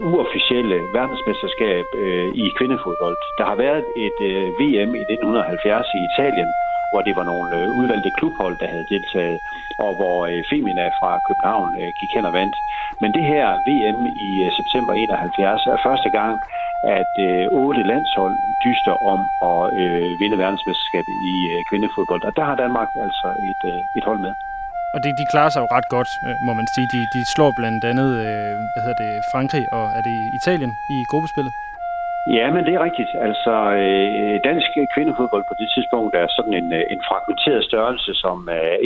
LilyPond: \new Staff \with { instrumentName = "flute" } { \time 4/4 \tempo 4 = 51 c''2 d''4 ais'4 | dis''4 f''4 g''4 gis''4~ | gis''4 g''4 gis''4 g''4 | gis''4 g''4 f''4 g''4~ |
g''4 a''2 g''4~ | g''4 f''4 g''2 | f''4 g''4 gis''4 f''4~ | f''1 | }